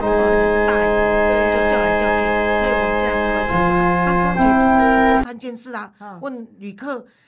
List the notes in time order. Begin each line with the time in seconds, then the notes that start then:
0.00 G#3 D#4 C5 G#5
3.47 F3 F4
4.35 C4 E4 G5
4.78 A#4